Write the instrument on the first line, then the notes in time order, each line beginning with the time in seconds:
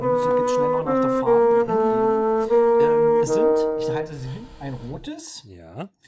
bassoon
0.00 B3
0.85 C4
1.24 A#3
1.66 A3
2.48 A#3
3.25 D#3